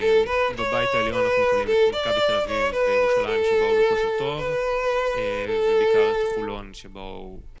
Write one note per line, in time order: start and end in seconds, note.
0.00 0.26 A4
0.26 0.53 B4
0.57 1.11 C#5
1.11 1.66 B4
1.66 1.92 A4
1.92 2.47 D5
2.47 2.72 C#5
2.72 3.27 B4
3.27 4.36 A4
4.37 5.46 B4
5.46 6.55 A4